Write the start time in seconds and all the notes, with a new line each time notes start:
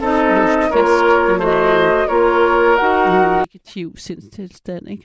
0.00 C4 D#4 A4 D#5
0.70 A#3 F4 A#4 C#5
1.36 A3 F#4 C5
1.43 D#5
2.07 A#3 F4 A#4 C#5
2.76 D#4 F#4 F#5